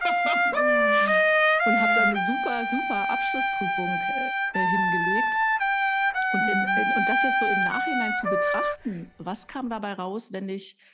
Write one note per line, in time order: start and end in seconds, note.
0.00 0.53 F5
0.55 1.07 D5
1.07 1.60 D#5
1.60 2.13 F5
2.14 4.53 G5
4.53 5.59 A5
5.59 6.13 G5
6.14 6.66 F#5
6.66 7.70 G5
7.70 8.23 F#5
8.24 8.77 D5